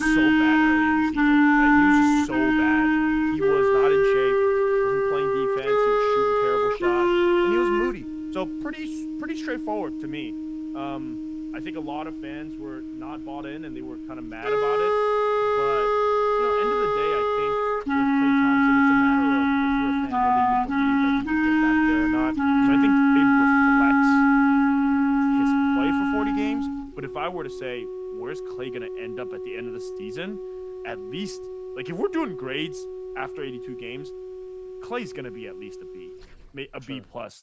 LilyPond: \new Staff \with { instrumentName = "clarinet" } { \time 4/4 \tempo 4 = 53 dis'4 d'4 dis'4 g'4~ | g'4 gis'4 f'4 dis'4~ | dis'1~ | dis'8. gis'2. cis'16~ |
cis'4.~ cis'16 b8 cis'8 dis'4 cis'16~ | cis'2.~ cis'8. fis'16~ | fis'1~ | fis'1 | }